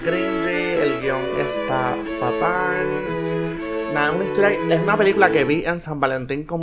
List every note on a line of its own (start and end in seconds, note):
0.00 0.49 C#4
0.00 0.51 E4
0.00 1.01 A4
0.00 0.52 E5
0.49 0.75 D4
0.49 0.74 D4
0.49 0.75 F#5
0.74 1.03 C#4
0.74 0.99 E4
0.74 1.01 E5
1.01 1.28 B3
1.01 1.52 F#4
1.01 2.03 B4
1.01 2.02 D5
1.28 1.53 A3
1.52 2.05 G#3
1.52 2.54 E4
2.04 2.54 A3
2.04 3.04 A4
2.04 2.55 C#5
2.54 3.04 D3
2.54 3.03 F#4
2.54 3.57 B4
3.03 3.56 E3
3.03 4.05 E4
3.03 3.55 G#4
3.57 4.08 A3
3.57 4.57 A4
3.57 4.09 C#5
4.08 4.59 D3
4.08 4.55 F#4
4.08 5.10 B4
4.55 5.06 E3
4.55 4.81 E4
4.55 5.07 G#4
4.85 5.11 D4
5.06 5.57 A2
5.06 5.62 C#4
5.06 5.58 E4
5.06 5.61 A4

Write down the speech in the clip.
cringy, el guion está fatal. Nada, es una historia, es una película que vi en San Valentín con